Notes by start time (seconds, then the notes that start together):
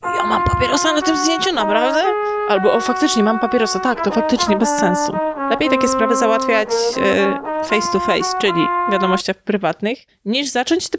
0.03 F4
1.00 F#4
1.58 D#4
2.03 G#4
2.54 F#4
3.96 E4
4.10 D#4
4.38 F4
4.47 D#4
4.62 D4
5.12 D#4
5.35 C#4
5.62 C4
6.67 A#3
6.93 C4
7.16 C#4
7.45 D#4
7.69 F4
8.19 F#4
8.47 F4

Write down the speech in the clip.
Ja mam papierosa na tym zdjęciu, naprawdę? Albo o, faktycznie mam papierosa, tak, to faktycznie bez sensu. Lepiej takie sprawy załatwiać e, face to face, czyli w wiadomościach prywatnych, niż zacząć ty